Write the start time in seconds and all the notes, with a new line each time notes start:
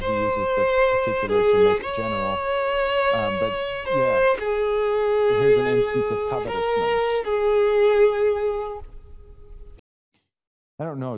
0.00 C5
1.28 G#4
1.82 C#5
3.85 C5
4.39 G#4
6.47 A#4
7.24 G#4